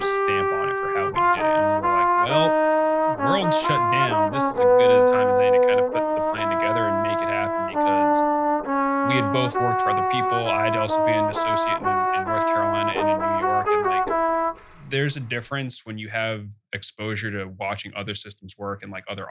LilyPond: \new Staff \with { instrumentName = "trombone" } { \time 4/4 \tempo 4 = 132 g'2~ g'8 f'8 dis'4 | f'4 dis'2 cis'8 dis'8 | f'4 dis'8 cis'8 b2~ | b4 dis'4 e'2~ |
e'4 d'2 cis'4~ | cis'4 fis'2 e'4 | dis'4 e'4 fis'4 e'4~ | e'8 dis'8 e'8 fis'8 gis'8 fis'8 e'4 | }